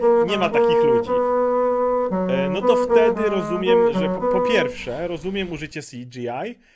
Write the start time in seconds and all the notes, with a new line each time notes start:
0.00 A#3
0.27 G#3
0.51 A#3
1.06 B3
2.10 F#3
2.60 B3
2.88 A#3
3.13 G#3
3.65 A#3
3.93 F#3
4.18 B3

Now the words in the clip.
Nie ma takich ludzi. E, No to wtedy rozumiem, że po, po pierwsze, rozumiem użycie CGI.